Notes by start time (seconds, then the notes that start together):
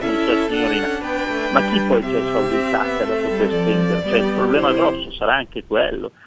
0.00 C#4 E4 A4 E5
0.50 D4 F#5
0.78 C#4
1.00 B3 B4 G5
1.28 A3
1.50 G3
1.99 C3 C4 G4 E5
2.51 C4
2.76 B3
3.03 A3 A4
3.30 G3
3.50 F3 D5
4.03 G3 B3 G4
4.53 C3 E4 C5